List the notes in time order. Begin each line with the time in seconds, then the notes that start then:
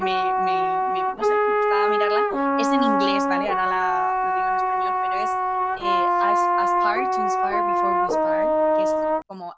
0.00 F#4
1.21 G#4
2.32 C#4
3.48 F#4
5.80 F4
6.94 F#4
7.51 F4
8.10 D#4